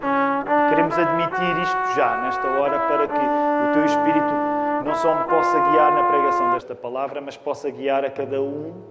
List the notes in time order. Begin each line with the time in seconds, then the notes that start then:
0.01 C#4
0.46 D4
0.89 E4
1.31 F#4
2.65 E4
3.09 D4
4.86 E4
5.28 F4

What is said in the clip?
Queremos admitir isto já, nesta hora, para que o Teu Espírito não só me possa guiar na pregação desta palavra, mas possa guiar a cada um